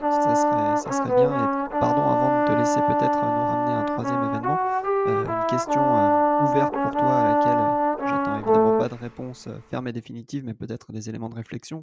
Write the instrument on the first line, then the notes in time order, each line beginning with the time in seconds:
trombone
0.00 D4
0.89 C#4
1.07 B3
1.28 C#4
1.71 D4
4.01 C#4
4.42 F#4
4.83 G4
5.27 E4
5.67 D4
6.74 C#4
6.93 D4
7.99 C#4
8.45 A3